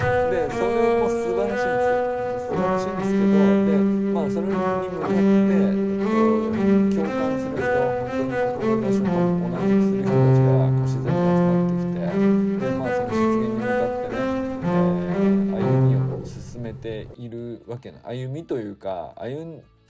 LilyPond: \new Staff \with { instrumentName = "double bass" } { \time 4/4 \tempo 4 = 119 b4 ais2 b4~ | b4 fis4 g2~ | g4 fis4 g2 | a4 g4 c'4 b4 |
c'8 b8 a8 g8 f4 g4 | c2 f2 | g4 c'8 b8 a4 b4 | c'4 f4 g4 c4 | }